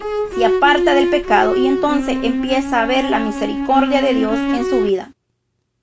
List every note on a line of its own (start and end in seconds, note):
0.00 0.31 G#4
0.32 0.62 F#4
0.62 1.23 F4
1.24 1.85 F#4
1.86 2.47 C4
2.47 3.69 C#4
3.69 4.29 C4
4.29 4.57 C#4
4.57 4.87 F#4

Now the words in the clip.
se aparta del pecado y entonces empieza a ver la misericordia de Dios en su vida.